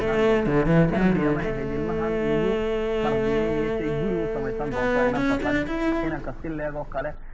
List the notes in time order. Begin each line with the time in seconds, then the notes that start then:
0.00 A3
0.46 D3
0.65 E3
0.94 F#3
1.16 D3
1.42 A3
4.72 B3
5.15 C#4
5.42 D4
5.66 E4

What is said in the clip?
ahaan doonto. Tarbiya bay ahayd ilmahan lagu tarbiyeynayo say guri u samaysan doonto inanta tani inanka si leegoo kale